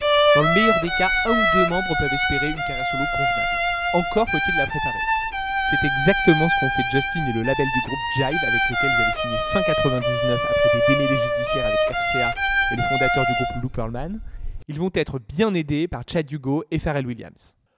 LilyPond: \new Staff \with { instrumentName = "violin" } { \time 4/4 \tempo 4 = 141 d''4 e''4 fis''4 e''4 | fis''2 f''2~ | f''2 g''4 a''4~ | a''8 g''2.~ g''8~ |
g''4. a''4 ais''4 g''8~ | g''8 f''4 dis''2 d''8~ | d''2. dis''4 | f''4 g''4 f''2 | }